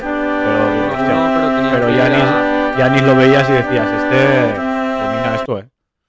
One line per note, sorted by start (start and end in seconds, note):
0.00 0.91 B3
0.00 0.93 D4
0.00 5.45 G4
0.00 0.92 D5
0.92 1.83 C4
0.92 1.82 E5
1.82 2.73 B3
1.82 2.74 D4
1.82 2.73 D5
2.73 3.64 C4
2.73 3.63 C4
2.73 3.62 E5
3.62 4.55 B3
3.62 4.54 D4
3.62 4.53 D5
4.55 5.46 C4
4.55 5.46 E5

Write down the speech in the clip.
Pero digo, No, hostia. uno, pero tenían pero que ir Giannis- a- Yanis lo veías y decías, este domina esto, ¿eh?